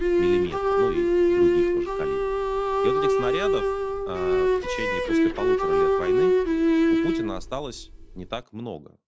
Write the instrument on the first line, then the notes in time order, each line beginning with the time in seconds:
viola
0.00 F4
0.51 G4
0.94 F4
1.85 G4
4.15 F#4
4.62 B4
5.08 E4
5.36 F#4
5.58 G4
6.02 F#4
6.45 E4